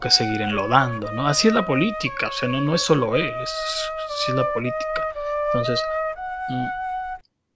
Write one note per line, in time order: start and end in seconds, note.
0.00 0.50 F#5
0.50 1.01 C#5
1.02 2.04 D#5
2.04 3.07 C#5
3.09 4.08 D#5
4.08 4.59 D5
4.62 5.13 D#5
5.14 5.62 D5
5.62 6.13 D#5
6.15 7.17 F#5